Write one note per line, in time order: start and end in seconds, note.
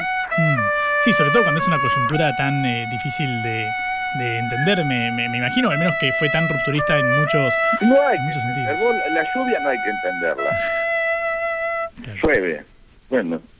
0.00 0.26 F#5
0.30 0.56 E5
0.56 1.58 D5
1.58 2.09 C#5
2.12 5.70 F#5
5.70 6.73 E5
6.77 7.26 D5
7.26 7.78 E5
7.80 10.37 F#5
10.37 11.92 E5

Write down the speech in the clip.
Mm. Sí, sobre todo cuando es una coyuntura tan eh, difícil de, entender, me, imagino, al menos que fue tan rupturista en muchos, no hay muchos sentidos. La lluvia no hay que entenderla. Llueve. Bueno,